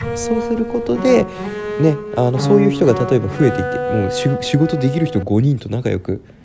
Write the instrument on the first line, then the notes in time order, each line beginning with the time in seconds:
double bass
0.01 A#3
0.96 F#3
1.43 G#3
2.37 C#3
2.86 F#3
3.34 B3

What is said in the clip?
そうすることで ねあのそういう人が例えば増えていってもう仕事できる人5人と仲良く